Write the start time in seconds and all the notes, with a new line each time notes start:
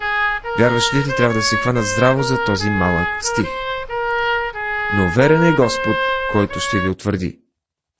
0.00 G#4
0.44 A#4
1.08 C5
1.28 C#5
1.74 C5
2.17 A#4
2.59 G#4
3.24 A#4
3.43 C5
3.88 A#4
4.53 G#4
5.19 A#4
5.60 C5
6.49 C#5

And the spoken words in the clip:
Вярващите трябва да се хванат здраво за този малък стих. Но верен е Господ, който ще ви утвърди.